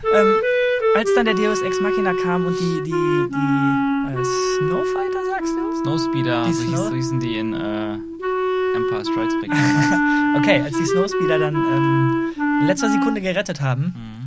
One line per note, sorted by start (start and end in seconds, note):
0.03 0.42 A4
0.42 0.80 B4
0.80 1.01 A4
1.03 1.23 G4
1.23 2.88 F#4
2.88 3.28 F4
3.28 4.11 C#4
4.12 5.36 F#4
5.36 8.19 E4
8.19 9.02 F#4
9.02 9.43 E4
9.46 10.69 D4
10.70 10.87 E4
10.87 11.07 G4
11.08 11.49 F#4
11.50 12.32 E4
12.35 12.75 D4
12.75 13.16 C#4